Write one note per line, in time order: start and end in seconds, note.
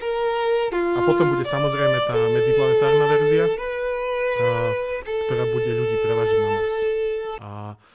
0.00 0.72 A#4
0.72 1.44 F4
1.44 2.12 D5
2.12 3.57 A4
3.57 5.02 B4
5.05 7.38 A4